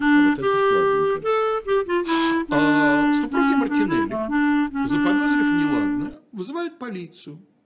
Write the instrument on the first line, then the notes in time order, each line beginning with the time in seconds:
clarinet
0.00 D4
0.40 G4
1.22 A4
1.65 G4
1.86 F4
2.04 E4
2.48 D4
3.29 C#4
3.67 D4
3.87 E4
4.08 A3
4.28 D4
4.70 C#4
4.87 D4